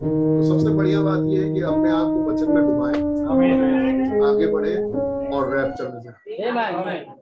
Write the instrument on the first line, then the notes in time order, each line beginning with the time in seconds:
tuba
0.01 D#3
1.66 D#4
2.46 D4
3.28 C4
4.09 G#3
4.93 C#4